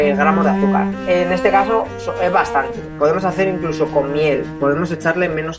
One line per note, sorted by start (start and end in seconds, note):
0.01 0.92 G3
0.92 1.85 C4
1.85 2.76 A#3
2.76 5.30 D#3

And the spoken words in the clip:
eh, gramos de azúcar. En este caso es bastante. Podemos hacer incluso con miel, podemos echarle menos